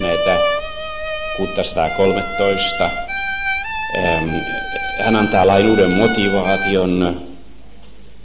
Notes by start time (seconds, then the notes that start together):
0.00 D5
0.59 D#5
1.86 F5
3.07 G5
3.64 A5
4.26 G5
5.51 F#5
6.43 G5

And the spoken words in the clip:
näitä 613. Hän antaa lain uuden motivaation